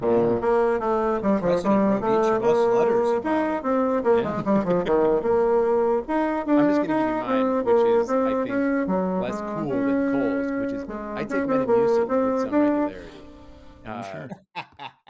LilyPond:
\new Staff \with { instrumentName = "bassoon" } { \time 4/4 \tempo 4 = 149 ais,4 ais4 a4 g8 f8 | g4 a4 ais2 | dis'4 c'4 ais8 gis8 g8 f8 | dis4 ais2 dis'4 |
d'4 dis'4 c'4 ais4 | c'4 cis'4 fis4 gis4 | cis'2. gis4 | cis'8 c'8 ais4 c'4 d'4 | }